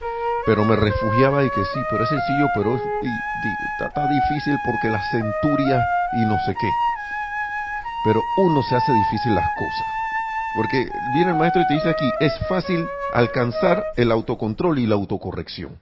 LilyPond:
\new Staff \with { instrumentName = "flute" } { \time 4/4 \tempo 4 = 138 ais'4 cis''4 c''4 cis''4 | dis''4 f''4 gis'4 gis''4~ | gis''4 fis''4 gis''2 | dis''4 f''4 fis''4 ais''4 |
gis''2 ais''2 | a''4 gis''4 a''2~ | a''4 gis''4 fis''4 dis''4 | e''8 dis''8 cis''2 dis''4 | }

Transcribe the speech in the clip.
pero me refugiaba y que sí, pero es sencillo, pero está difícil porque las centurias y no sé qué. Pero uno se hace difícil las cosas. Porque viene el maestro y te dice aquí, es fácil alcanzar el autocontrol y la autocorrección.